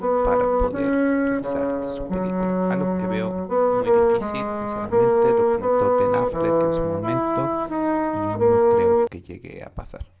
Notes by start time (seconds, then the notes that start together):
0.00 B3
0.72 C#4
1.41 C#3
2.09 F#3
3.48 B3
3.85 A#3
4.19 G#3
4.90 A#3
5.60 B3
6.32 E3
7.01 E4
7.69 D#4
8.38 A#3